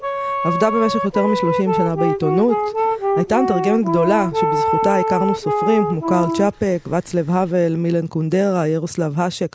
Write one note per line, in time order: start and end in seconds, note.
0.00 1.08 C#5
1.12 1.64 B4
1.64 1.91 A4
1.92 2.18 G4
2.18 2.45 F#4
2.46 2.71 G#4
2.71 2.97 A4
2.97 3.24 G4
3.26 3.80 F#4
3.80 4.31 E4
4.31 5.39 A4
5.42 5.96 G#4
5.98 6.52 E4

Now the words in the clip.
עבדה במשך יותר מ-30 שנה בעיתונות. הייתה מתרגמת גדולה, שבזכותה הכרנו סופרים כמו קרל צ'אפק, ואצלב האוול, מילן קונדרה, ירוסלב האשק,